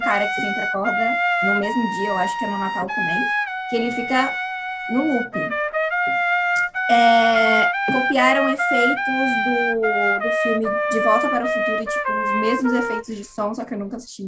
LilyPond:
\new Staff \with { instrumentName = "trumpet" } { \time 4/4 \tempo 4 = 147 fis''2 f''2 | ais''2. gis''4~ | gis''8 fis''2.~ fis''8~ | fis''4 dis''8 d''8 dis''8 f''4.~ |
f''8 fis''4. f''4 g''4 | dis''4 f''4 g''2 | f''4 dis''4 d''2 | dis''4 d''8 c''4. ais'4 | }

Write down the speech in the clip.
cara que sempre acorda no mesmo dia, eu acho que é no Natal também, que ele fica no looping. É, copiaram efeitos do, do filme De Volta para o Futuro, e, tipo, os mesmos efeitos de som, só que eu nunca assisti